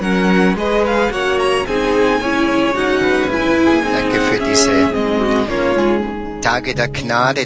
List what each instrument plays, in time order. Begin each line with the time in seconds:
0.00 cello F#3, viola C#4, violin A#4 F#5
0.54 cello G#3, viola G#4, violin B4 D#5
0.86 violin F5
1.10 cello A#3, viola F#4, violin C#5 F#5
1.38 violin A#5
1.66 cello C4, viola D#4, violin G#4 G#5
2.20 cello C#4, viola E4, violin C#5
2.73 cello D#4, viola F#4, violin F#5
3.01 violin B4
3.28 cello E4, viola E4, violin G#5
3.82 cello C4, viola D#4, violin G#4
4.10 violin F#5
4.38 viola C#4, cello C#4, violin E5
4.91 cello G#3, viola C4, violin D#5
5.18 violin F#4
5.47 cello A#3, viola C#4, violin F4 C#5
5.75 cello G#3, viola F4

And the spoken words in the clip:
Danke für diese Tage der Gnade.